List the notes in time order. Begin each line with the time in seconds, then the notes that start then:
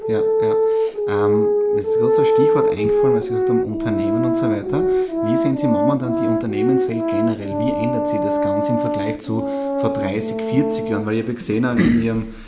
0.00 A4
0.94 G#4
1.84 A4
2.76 G#4
3.21 F#4
3.68 E4
4.62 F#4
5.07 E4
5.53 D4
5.99 E4
6.47 F#4
6.90 E4
7.38 D4
9.24 C#4
10.15 A3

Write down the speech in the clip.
Ja, ja. Ähm, es ist gerade so ein Stichwort eingefallen, weil Sie gesagt haben, Unternehmen und so weiter. Wie sehen Sie momentan die Unternehmenswelt generell? Wie ändert sich das Ganze im Vergleich zu vor 30, 40 Jahren? Weil ich habe gesehen in Ihrem